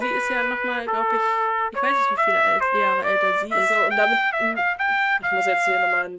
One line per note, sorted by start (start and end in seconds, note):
0.00 0.85 B4
0.86 1.73 A4
1.74 2.16 C#5
2.16 2.60 E5
2.60 3.03 C5
3.03 3.46 D5
3.50 3.90 E5
3.90 4.32 G5
4.32 4.54 E5
4.56 4.77 F5
4.78 5.21 G5
5.22 6.07 F5